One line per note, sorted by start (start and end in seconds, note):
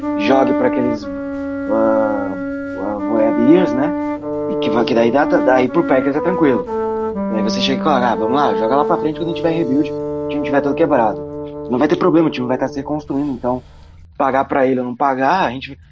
0.00 0.98 D4
1.00 2.96 C#4
2.96 4.19 D4
4.20 5.17 D3
5.17 5.66 D4
5.66 6.14 C#4
6.14 6.63 B3
6.65 7.13 A3
7.13 8.11 G3
8.11 9.09 A3
9.09 13.02 D3